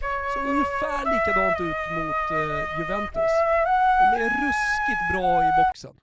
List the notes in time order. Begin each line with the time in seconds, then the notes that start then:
0.01 C#5
1.04 E5
1.54 D#5
3.14 E5
3.65 F#5
4.15 G#5
5.19 F#5